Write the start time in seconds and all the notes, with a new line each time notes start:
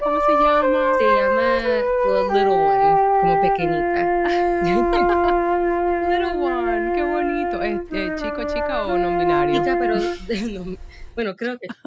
0.00 D5
0.61 C5
1.63 B4
2.28 G4
3.58 F4
7.89 D#4
8.21 D4
8.87 F4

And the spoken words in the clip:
¿Cómo se llama? Se llama Little One, como pequeñita. Little one, qué bonito. Este, ¿Chico, chica o non binario? Chica, pero no, bueno, creo que